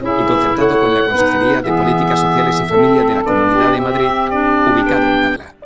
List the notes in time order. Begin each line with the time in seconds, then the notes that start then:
0.00 C#4 E4 G#4 E5
0.27 B3
0.56 A3 C#5 F#5
1.08 B3 D#4 B4
1.62 E3 B3 G#4 E5
2.67 A3 A4
2.74 C4
3.25 B3 D4 D5
3.50 G4
3.78 C4 E5
4.30 D4 D5
4.85 B3 G5